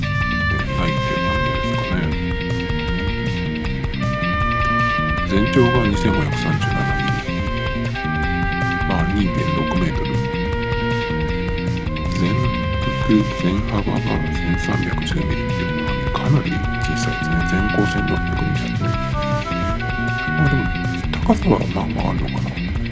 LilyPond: \new Staff \with { instrumentName = "oboe" } { \time 4/4 \tempo 4 = 91 d''4 c''2 ais'4~ | ais'2 d''2 | c''4 ais'8 gis'8 g'4 c''4 | g'2 c''4 ais'4~ |
ais'2 c''2~ | c''4 gis'2 b'4~ | b'4 fis'2.~ | fis'8 e'8 d'8 e'8 fis'2 | }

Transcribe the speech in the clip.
えー、ないっていう感じですかね。全長が2537 ミリ。まあ2.6 メートル。全幅全幅が1310ミリっていうのはねかなり小さいですね。全高線628ミリ まあでも高さはまあまああるのかな。